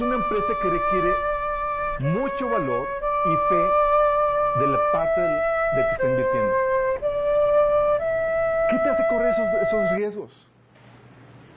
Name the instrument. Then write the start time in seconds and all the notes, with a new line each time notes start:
flute
0.00 D5
2.02 C#5
3.00 D5
4.97 E5
5.98 C5
7.00 D5
7.99 E5